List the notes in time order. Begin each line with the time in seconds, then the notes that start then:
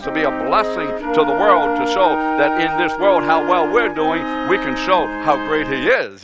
0.00 C4 D#4 G4 D#5
0.50 D#4 G#4
0.99 A#3 D4 A#4 F5
1.98 D#4 G5
2.96 D4 F4 G#5
3.94 C4 D#4 D#5
4.92 G#3 C5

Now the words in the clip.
to be a blessing to the world to show that in this world, how well we're doing, we can show how great He is,